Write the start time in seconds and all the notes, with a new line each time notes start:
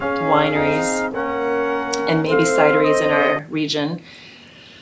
0.00 C#4 G#4 F5
0.55 C4 D#4
1.13 A#3 C#4 A#4 F#5
2.25 A3 C4 C5 F5
2.83 D#5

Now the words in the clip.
wineries and maybe cideries in our region